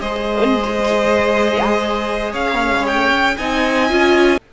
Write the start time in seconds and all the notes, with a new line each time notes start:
0.00 G#3 G#4 C5 D#5
2.31 C#4 C#5 F5
2.86 G5
3.37 C4 D#4 D#5 G#5
3.89 C#4 F4